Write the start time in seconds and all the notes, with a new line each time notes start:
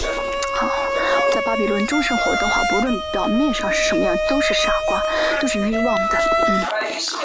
0.02 C#5
1.90 F5
2.86 D#5
5.71 E5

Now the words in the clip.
好，在巴比伦中生活的话，不论表面上是什么样，都是傻瓜，都是欲望的，嗯，